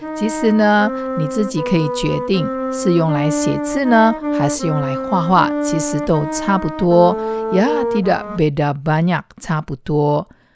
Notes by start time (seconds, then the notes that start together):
0.00 D#4
0.77 C4
1.54 B3
2.32 C4
3.06 D4
3.83 D#4
4.21 D4
4.57 C4
5.34 D4
6.11 D#4
6.89 A3
7.63 A#3
8.02 G#3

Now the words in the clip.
其实呢，你自己可以决定是用来写字呢，还是用来画画，其实都差不多。Ya, tidak beda banyak, 差不多。